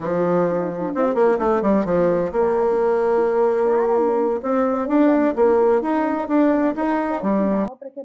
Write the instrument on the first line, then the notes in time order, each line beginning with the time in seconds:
bassoon
0.00 F3
0.94 C4
1.14 A#3
1.38 A3
1.62 G3
1.85 F3
2.32 A#3
4.42 C4
4.88 D4
5.35 A#3
5.81 D#4
6.28 D4
6.75 D#4
7.22 G3